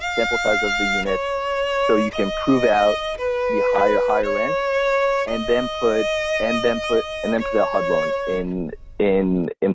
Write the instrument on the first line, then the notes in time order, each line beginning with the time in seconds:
violin
0.00 F5
1.06 C#5
2.12 D#5
3.18 B4
4.23 C#5
5.27 D#5
7.39 C#5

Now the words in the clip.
sample size of the units, so you can prove out the higher higher rent, and then put and then put and then put a HUD loan in in in